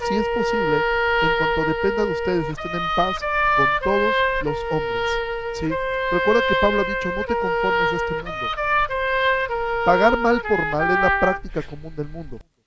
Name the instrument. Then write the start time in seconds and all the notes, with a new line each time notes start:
oboe
0.00 A#4
2.57 D#5
3.20 D5
3.80 C5
4.45 A#4
5.70 C5
7.27 A#4
8.25 D#5
8.56 D5
8.89 C5
9.49 A#4
10.43 G#4
10.78 G4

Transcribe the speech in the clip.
si es posible, en cuanto dependa de ustedes, estén en paz con todos los hombres. ¿sí? Recuerda que Pablo ha dicho, no te conformes a este mundo. Pagar mal por mal es la práctica común del mundo.